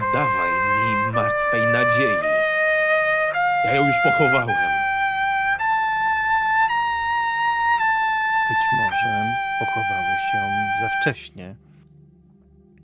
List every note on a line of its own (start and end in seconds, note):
0.00 1.11 C5
1.13 2.21 D5
2.21 3.32 D#5
3.33 4.44 F5
4.47 5.58 G5
5.59 6.69 A5
6.69 7.79 A#5
7.79 8.90 A5
8.90 11.13 G5